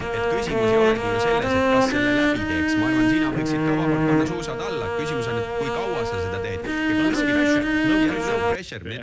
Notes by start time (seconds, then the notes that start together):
0.00 A#3
0.50 A3
0.95 A#3
1.42 C4
1.92 D4
2.36 D#4
3.35 D#3
4.26 A#3
6.66 D#4
7.14 D4
7.62 D#4
8.09 A#3